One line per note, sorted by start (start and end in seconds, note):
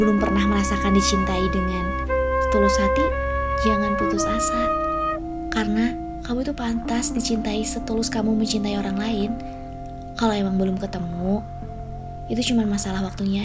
0.00 2.06 C#5
2.08 3.10 C5
3.10 4.14 C#5
4.15 5.15 D#5
5.15 13.17 F5